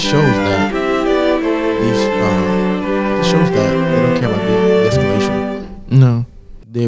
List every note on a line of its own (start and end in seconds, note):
0.00 0.70 G3
0.00 0.70 D4
0.00 0.51 B4
0.00 0.37 G5
0.37 0.72 F5
0.51 0.69 A4
0.70 1.06 C4
0.70 2.10 E4
0.70 1.40 G4
0.70 1.05 E5
1.05 1.40 B3
1.05 1.40 D5
1.40 1.75 A3
1.40 2.82 A4
1.40 2.80 C5
1.77 2.12 G3
2.10 2.82 F#3
2.10 3.49 D4
2.80 3.17 G3
2.80 4.20 G4
2.80 3.50 B4
3.17 3.51 F3
3.51 4.21 E3
3.51 3.87 C4
3.51 4.21 C5
3.87 4.22 B3
4.20 4.91 F#3
4.20 4.92 A3
4.20 4.90 A4
4.20 5.61 D5
4.90 5.61 G3
4.90 5.63 B3
4.90 5.59 G4